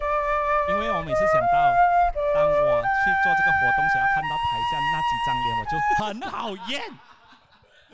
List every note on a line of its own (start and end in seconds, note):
0.00 1.05 D5
1.08 1.40 D#5
1.40 2.11 F5
2.14 2.82 D5
2.82 4.22 G5
4.22 5.63 A#5
5.65 6.00 G#5